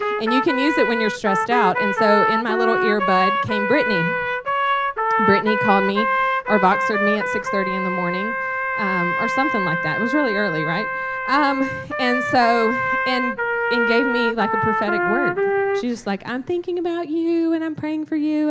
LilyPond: \new Staff \with { instrumentName = "trumpet" } { \time 4/4 \tempo 4 = 121 gis'8 a'8 b'4. a'8 gis'8 b'8 | a'4 fis'4 cis''4 b'4~ | b'4 cis''4 a'4 b'4 | c''4 b'8 c''8 d''8 b'8 c''4~ |
c''1~ | c''1 | d''4 c''2 ais'4~ | ais'4 a'4 f'4 g'4 | }